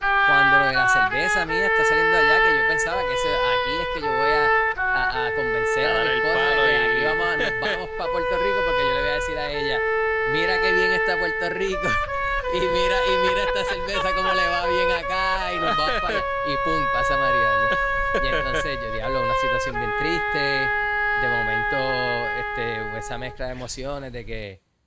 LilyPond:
\new Staff \with { instrumentName = "oboe" } { \time 4/4 \tempo 4 = 82 g'4 fis'8 gis'8 a'2 | b'4. a'4 fis'8 a'4~ | a'2. b'4~ | b'4 a'2. |
d''8 cis''8 b'2 cis''4 | b'8 cis''8 dis''4 cis''2~ | cis''2 c''4 gis'4~ | gis'1 | }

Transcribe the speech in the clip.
cuando lo de la cerveza mía está saliendo allá que yo pensaba que ese, aquí es que yo voy a, a- a convencer A a, mi esposa de que y- aquí vamos a- nos vamos para Puerto Rico porque yo le voy a decir a ella mira qué bien está Puerto Rico y mira y mira esta cerveza cómo le va bien acá y nos vamos para allá y pum pasa María verdad y entonces yo diablo una situación bien triste de momento este esa mezcla de emociones de que